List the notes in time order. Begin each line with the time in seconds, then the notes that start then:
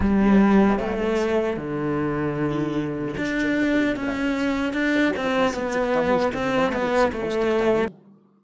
0.00 G3
0.79 A3
1.56 D3
3.17 D4
3.96 C#4
4.73 D4
5.16 C4
5.53 B3
6.33 C4
6.72 B3
7.12 A3